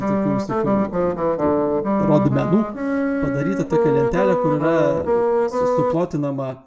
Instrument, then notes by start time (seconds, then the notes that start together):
bassoon
0.00 G3
0.48 A3
0.64 G3
0.92 F3
1.15 E3
1.36 D3
1.83 G3
2.29 G#3
2.73 C#4
3.70 A#3
4.12 B3
4.57 E3
5.04 A#3
5.50 B3